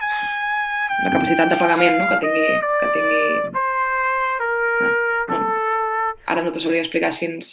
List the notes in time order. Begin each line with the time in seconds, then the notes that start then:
0.00 G#5
0.88 G5
1.77 F5
2.22 D#5
2.61 D5
3.54 C5
4.39 A#4
5.28 A4